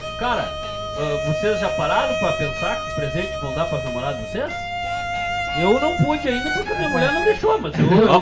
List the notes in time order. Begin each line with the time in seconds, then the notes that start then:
0.00 D#5
4.47 F5
6.28 F#5
6.65 G#5